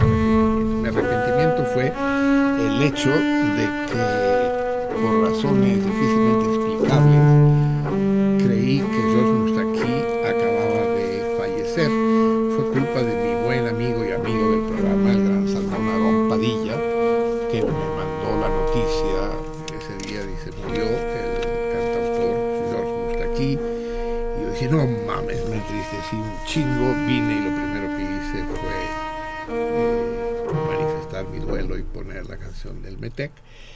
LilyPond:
\new Staff \with { instrumentName = "double bass" } { \time 4/4 \tempo 4 = 61 a4 b4 cis'4 d'4 | b4 a8 g8 a4 d4 | g4 a4 ais2 | a4 ais4. a8 g4 |
a4 ais4 dis2~ | dis4 ais2.~ | ais2 dis'4 d'4~ | d'4 dis'4 ais4 dis4 | }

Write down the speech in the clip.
arrepentimientos. Mi arrepentimiento fue el hecho de que, por razones difícilmente explicables, creí que George Mustaki acababa de fallecer. Fue culpa de mi buen amigo y amigo del programa, el gran Salmón Arón Padilla, que me mandó la noticia. Ese día dice, murió el cantautor George Mustaki y yo dije, no mames, me entristecí un chingo, vine y lo primero que hice fue eh, manifestar mi duelo y poner la canción del Metec.